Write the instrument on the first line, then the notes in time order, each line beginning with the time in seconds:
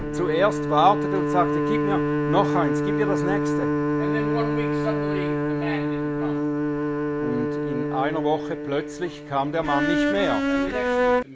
cello
0.00 D3
9.65 D4
10.15 C#4
10.70 B3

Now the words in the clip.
zuerst wartete und sagte, gib mir noch eins, gib mir das nächste. And then one week, suddenly, the man didn't come. Und in einer Woche plötzlich kam der Mann nicht mehr.